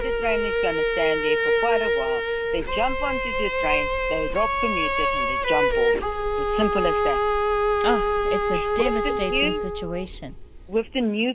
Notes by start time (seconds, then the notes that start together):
0.00 A#4
2.67 C5
4.35 C#5
5.44 B4
5.71 A#4
6.01 G#4